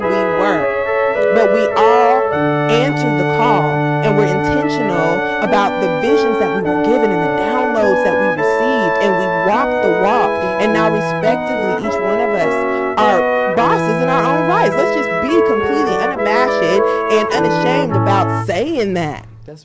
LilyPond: <<
  \new Staff \with { instrumentName = "trumpet" } { \time 4/4 \tempo 4 = 104 e''1 | fis''1 | e''8 fis''4 g''2 fis''8~ | fis''4. gis''4 a''4.~ |
a''8 fis''4 gis''2 fis''8~ | fis''8 e''2 dis''4 gis''8~ | gis''4. e''4 cis''4 d''8 | e''8 d''8 cis''4 b'4 a'4 | }
  \new Staff \with { instrumentName = "horn" } { \time 4/4 b'4 cis''4 d''4 cis''4 | d''4 a'2.~ | a'4. b'4 a'4.~ | a'4. b'4 cis''4.~ |
cis''8 b'2.~ b'8 | a'8 gis'4 fis'4 b'4.~ | b'2~ b'8 a'4. | b'4. a'4 gis'8 e'4 | }
  \new Staff \with { instrumentName = "trombone" } { \time 4/4 gis'4. a'8 b'4 a'4~ | a'4 d'2.~ | d'2~ d'8 cis'4 d'8~ | d'2~ d'8 e'4.~ |
e'8 dis'4 e'2 dis'8~ | dis'8 e'4 cis'4 fis'4 e'8~ | e'2. fis'4 | e'2 d'4 cis'4 | }
  \new Staff \with { instrumentName = "tuba" } { \time 4/4 e'8 dis'8 cis'4 gis4 a4 | d2.~ d8 d'8~ | d'8 cis'4 b4 a4 d'8~ | d'8 cis'4 b4 a4.~ |
a8 b8 a8 gis8 fis8 e4 b8~ | b8 cis'4 ais4 b4 e8~ | e4. gis4 a8 gis8 fis8 | gis4 a4 e4 a,4 | }
>>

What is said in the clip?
we were. But we all answered the call and were intentional about the visions that we were given and the downloads that we received. And we walked the walk. And now respectively each one of us are bosses in our own rights. Let's just be completely unabashed and unashamed about saying that. That's